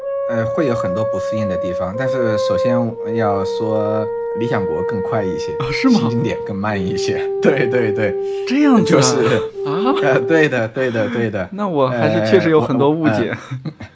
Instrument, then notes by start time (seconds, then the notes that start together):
horn
0.00 C#5
1.92 C5
2.87 A#4
6.70 G4
8.59 A4
9.53 G4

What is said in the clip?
呃，会有很多不适应的地方，但是首先要说理想国更快一些，是吗？新经典更慢一些，对对对，这样 就是啊，呃，对的对的对的。那我还是确实有很多误解。